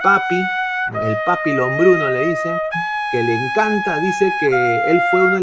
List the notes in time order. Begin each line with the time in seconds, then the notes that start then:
0.00 F#5
0.93 D#5
2.70 G#5
4.51 F5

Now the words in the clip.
papi, ¿no? el papi León Bruno le dicen, que le encanta, dice que él fue uno de